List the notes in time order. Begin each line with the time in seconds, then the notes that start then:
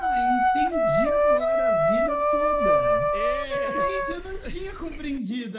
0.00 F#5
0.71 E5
1.04 D5
1.39 E5
2.08 D5
3.49 C#5